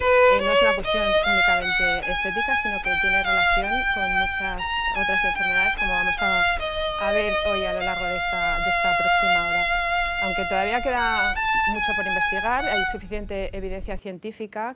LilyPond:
\new Staff \with { instrumentName = "violin" } { \time 4/4 \tempo 4 = 148 b'4 cis''4 dis''4 f''4 | fis''4 gis''2 g''4 | f''4 g''2~ g''16 ais''8.~ | ais''16 gis''4 g''4 gis''4 f''8.~ |
f''16 dis''2. f''8.~ | f''1~ | f''2. fis''4 | a''4 gis''2 fis''4 | }